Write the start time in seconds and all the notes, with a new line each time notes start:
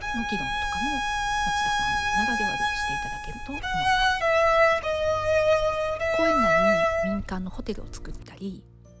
0.00 G#5
3.63 F#5
4.21 E5
4.83 D#5
5.99 E5